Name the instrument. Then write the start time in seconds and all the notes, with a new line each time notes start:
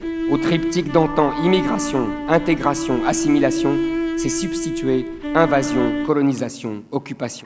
viola
0.02 E4
0.87 D4
2.59 E4
5.22 D4